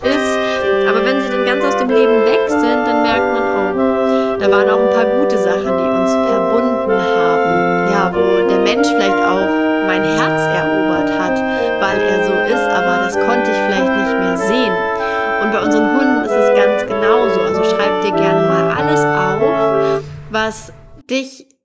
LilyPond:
<<
  \new Staff \with { instrumentName = "clarinet" } { \time 4/4 \tempo 4 = 96 dis''4 d''2 c''4 | f''2 e''4 d''4~ | d''4 e''2 f''4~ | f''4 d''8 dis''8 f''4 g''4~ |
g''2. gis''8 g''8 | f''4 g''2 a''4 | g''4 fis''4 e''8 d''8 cis''4 | d''4 e''4 fis''4 e''4 | }
  \new Staff \with { instrumentName = "clarinet" } { \time 4/4 c''2 b'4 a'4~ | a'4 g'2.~ | g'2. a'4~ | a'4 f'4 ais'2~ |
ais'2 c''2~ | c''4 b'4 c''8 ais'8 a'4~ | a'2 b'4 a'4~ | a'4 g'4 a'4. g'8 | }
  \new Staff \with { instrumentName = "trombone" } { \time 4/4 g'2~ g'8 f'8 e'4 | d'2 c'4 b4~ | b4 c'2.~ | c'4 ais4. f'8 dis'4~ |
dis'1 | d'8 c'8 d'4 e'2~ | e'4 d'4 b4 e'4 | a8 d'4 cis'8 d'4 cis'4 | }
  \new Staff \with { instrumentName = "tuba" } { \time 4/4 c'4 g2 a4 | d'4 b4 c'4 g4~ | g4 c'4 ais4 a4 | f4 ais8 c'8 d'4 dis'4 |
dis4 dis'8 d'8 c'8 ais8 gis4~ | gis4 g4 c'4 cis'4~ | cis'4 d'4 gis4 a8 g8 | fis4 e4 d4 a4 | }
>>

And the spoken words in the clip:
ist. Aber wenn sie dann ganz aus dem Leben weg sind, dann merkt man, oh, da waren auch ein paar gute Sachen, die uns verbunden haben. Ja, wo der Mensch vielleicht auch mein Herz erobert hat, weil er so ist, aber das konnte ich vielleicht nicht mehr sehen. Und bei unseren Hunden ist es ganz genauso. Also schreib dir gerne mal alles auf, was dich